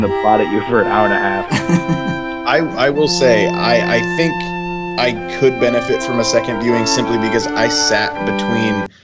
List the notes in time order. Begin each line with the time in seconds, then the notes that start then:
0.00 E4 G4 A#5
0.73 F4 C5 A5
1.46 C4 E4 G5
2.95 F3 F4 A5
5.15 C4 G5
5.57 D5
5.90 E4 C5
6.47 A#4
6.65 C#4 A4 A5
7.04 G5
7.40 D4 F#5
8.14 G3 B4 G5